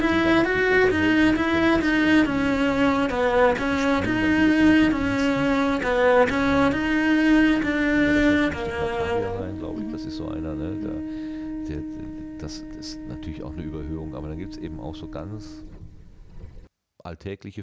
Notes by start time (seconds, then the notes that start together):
0.00 E4
0.44 F#4
0.90 D#4
1.36 E4
1.81 D#4
2.25 C#4
3.09 B3
3.58 C#4
4.05 D#4
4.91 C#4
5.82 B3
6.29 C#4
6.72 D#4
7.62 D4
8.52 A#3
9.39 D#4